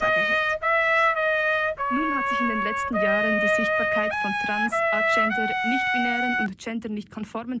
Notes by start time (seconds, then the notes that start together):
0.00 D#5
0.61 E5
1.15 D#5
1.77 C#5
2.93 D#5
4.10 G#5
4.71 E5
5.30 F#5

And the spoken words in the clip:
sagen hat. Nun hat sich in den letzten Jahren die Sichtbarkeit von trans, agender, nicht-binären und gender-nicht-konformen